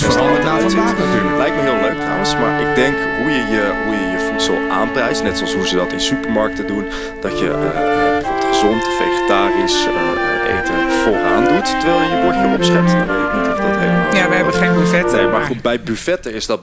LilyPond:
<<
  \new Staff \with { instrumentName = "flute" } { \time 4/4 \tempo 4 = 124 b'4 cis''4 d''4 e''4 | fis''2 e''2~ | e''1~ | e''2. d''8 e''8 |
f''4 g''4 a''2~ | a''4 g''2 f''4 | g''4 f''4 c''4 d''4~ | d''4 c''2 ais'4 | }
  \new Staff \with { instrumentName = "oboe" } { \time 4/4 fis'8 gis'8 a'2.~ | a'1~ | a'1~ | a'1 |
d''4 c''2. | d''2 c''8 ais'8 a'8 b'8 | c''4. ais'8 a'8 g'8 f'4 | g'2 f'8 dis'8 d'4 | }
  \new Staff \with { instrumentName = "viola" } { \time 4/4 d'4 e'4 d'4. cis'8 | d'2 cis'2~ | cis'1~ | cis'2. f'8 g'8 |
a'4 g'4 f'2~ | f'2 e'4 f'4 | dis'8 d'8 c'4 f'8 dis'8 d'8 c'8 | ais2 a4 f4 | }
  \new Staff \with { instrumentName = "cello" } { \time 4/4 b4 a8 g8 fis8 d8 a4 | d2 a2~ | a1~ | a2. d4 |
d'4 e'4 f'4~ f'16 e'8. | d'8 c'8 ais4 c'4 d'4 | c'8 ais8 a8 g8 f4 ais8 a8 | g8 f8 dis4 f4 ais,4 | }
>>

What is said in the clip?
verandert na vandaag natuurlijk. Lijkt me heel leuk trouwens. Maar ik denk hoe je je, hoe je, je voedsel aanprijst. Net zoals hoe ze dat in supermarkten doen. Dat je uh, uh, bijvoorbeeld gezond, vegetarisch uh, eten vooraan doet. Terwijl je je bordje opschept. Nou weet ik niet of dat helemaal Ja, we hebben geen buffetten. Nee, maar, maar, goed, bij buffetten is dat